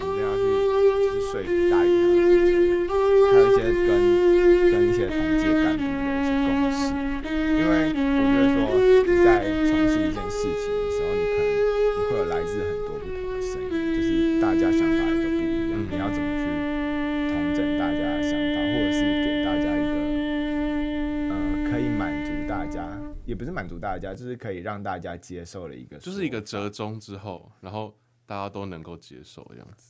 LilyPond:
\new Staff \with { instrumentName = "viola" } { \time 4/4 \tempo 4 = 83 g'2 f'2 | g'4 f'2 dis'4 | cis'2 dis'4 cis'4 | fis'8 f'8 dis'4 gis'2~ |
gis'2 fis'4 e'4~ | e'2 d'2~ | d'1~ | d'1 | }